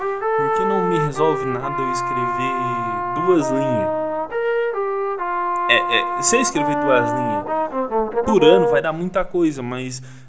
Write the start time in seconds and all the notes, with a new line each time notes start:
0.00 G4
0.21 A4
1.15 G4
1.62 F4
3.39 D#4
4.31 A#4
4.73 G4
5.18 F4
6.55 D4
7.47 D#4
7.71 C4
7.89 A3
8.12 A#3
8.24 C4
8.38 A#3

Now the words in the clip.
Porque não me resolve nada eu escrever duas linhas é, é, se eu escrever duas linhas por ano, vai dar muita coisa, mas